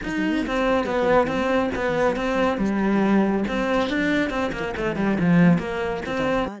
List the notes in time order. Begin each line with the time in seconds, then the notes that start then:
0.02 D#4
0.46 C4
0.85 B3
1.27 C4
1.75 B3
2.16 C4
2.57 G3
3.47 C4
3.89 D4
4.29 C4
4.52 A#3
4.76 A3
4.95 G3
5.19 F3
5.58 A#3
6.05 C4